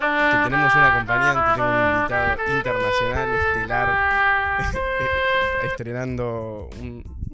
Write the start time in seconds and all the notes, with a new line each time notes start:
0.00 D4
0.50 G4
1.07 F4
1.33 E4
1.57 D4
2.10 G4
2.37 A4
2.64 B4
3.15 A4
3.69 G4
4.73 C5